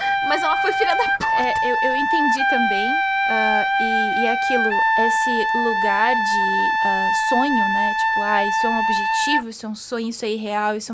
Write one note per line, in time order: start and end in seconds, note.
0.00 1.18 G5
1.21 2.38 A5
2.38 4.70 G5
4.70 9.41 A5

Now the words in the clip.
mas ela foi filha da puta. É, eu, eu entendi também. Ah, e, e aquilo, esse lugar de ah, sonho, né? Tipo, ah, isso é um objetivo, isso é um sonho, isso é irreal, isso é